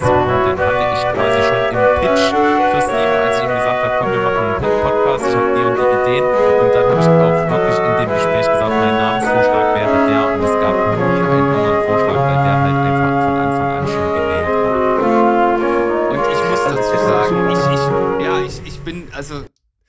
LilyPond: <<
  \new Staff \with { instrumentName = "flute" } { \time 4/4 \tempo 4 = 104 b'8 cis''8 d''4 e''4 d''8 e''8 | fis''4 e''4 dis''4 cis''4 | b'4 cis''4 dis''2 | e''4 dis''4 e''4 fis''4~ |
fis''4 e''4 dis''4 cis''4 | dis''4 f''2. | dis''2 f''4 cis''4~ | cis''4 c''4 cis''4 ais'4 | }
  \new Staff \with { instrumentName = "clarinet" } { \time 4/4 fis'4 b'4 cis''4 b'4 | a'8 b'8 cis''4 b'4 ais'4 | gis'4 fis'2 gis'4~ | gis'4 a'4 b'4 cis''4 |
b'8 a'8 gis'2.~ | gis'1~ | gis'8 ais'8 gis'8 fis'8 f'2 | ais'4 gis'2~ gis'8 fis'8 | }
  \new Staff \with { instrumentName = "trombone" } { \time 4/4 d'8 e'8 fis'4 g'4 fis'4~ | fis'2.~ fis'8 e'8 | dis'4 cis'4 b2~ | b4 fis'4 e'2 |
dis'4. cis'8 c'4 cis'4~ | cis'8 c'8 cis'2.~ | cis'4 c'2 cis'8 dis'8 | f'4 dis'4 cis'2 | }
  \new Staff \with { instrumentName = "double bass" } { \time 4/4 b,4 b4 ais4 b8 cis'8 | d'4 ais4 b4 fis4 | gis4 ais4 b4 gis4 | e4 fis4 gis4 a4 |
b4 cis'4 gis8 fis8 f8 cis8 | gis4 cis2. | gis2 a4 ais4 | gis4. fis8 f8 cis8 fis4 | }
>>